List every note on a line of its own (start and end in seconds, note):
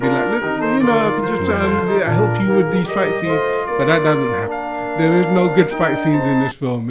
0.00 0.41 A#3
0.00 0.41 D4
0.00 0.39 F4
0.00 0.61 A#4
0.40 0.82 D#3
0.40 0.82 D#4
0.40 0.58 G4
0.58 0.79 A4
0.58 0.79 C5
0.79 1.02 D3
0.79 1.43 F4
0.79 1.60 A#4
0.79 1.20 D5
1.02 1.21 D#3
1.21 2.03 F3
1.21 2.04 C5
1.43 1.63 C4
1.60 1.85 F4
1.60 2.00 A4
1.85 2.05 D#4
2.05 2.43 A#2
2.05 2.45 D4
2.05 2.43 F4
2.05 2.87 A#4
2.43 2.64 D#3
2.43 2.84 A#3
2.43 2.63 G4
2.64 2.84 F3
2.64 2.84 G#4
2.84 3.25 G3
2.84 3.24 G4
2.84 3.23 A#4
2.84 3.65 D#5
3.23 3.66 A3
3.23 4.46 F4
3.23 3.64 C5
3.65 5.71 A#3
3.65 6.10 A#4
3.65 4.47 D5
4.46 5.68 D4
4.46 5.70 F5
5.70 6.51 D#4
5.70 5.91 D#4
5.70 6.11 G5
5.91 6.12 D4
6.10 6.51 C4
6.10 6.51 C5
6.10 6.51 A5